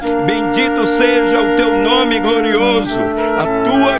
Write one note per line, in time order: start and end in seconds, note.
0.00 2.30 A#3
0.00 3.41 D4
0.00 2.84 A#4
0.00 2.86 F5
2.30 2.57 A3
2.57 2.85 G3
2.84 3.42 A3
2.84 3.13 G4
2.84 3.98 E5
3.16 3.43 A#4
3.41 3.98 A2
3.41 3.98 C#4
3.41 3.72 A4
3.72 3.98 G4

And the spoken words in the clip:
Bendito seja o teu nome glorioso, a tua